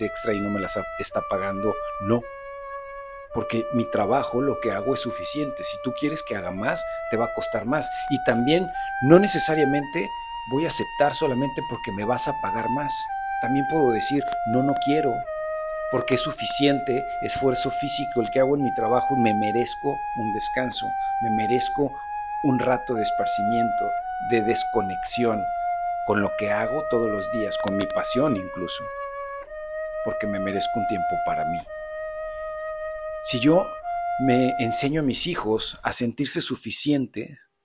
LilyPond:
\new Staff \with { instrumentName = "flute" } { \time 4/4 \tempo 4 = 55 e''4 d''4 cis''4 d''4~ | d''2 e''4 fis''4 | g''4 ais''2 a''4 | g''4 f''4 dis''4 f''4~ |
f''4 g''4 gis''4 g''4 | gis''4 f''4 fis''4 f''4 | dis''2 cis''4 dis''4 | f''4 dis''2 f''4 | }